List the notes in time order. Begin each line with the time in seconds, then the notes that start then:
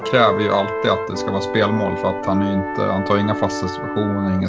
0.00 A3 E4 A4 C5
1.09 B3 D4 G4 B4
2.22 D4 F#4 A4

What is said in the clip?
kräver ju alltid att det ska vara spelmål för att han, är inte, han tar inga fasta situationer, inga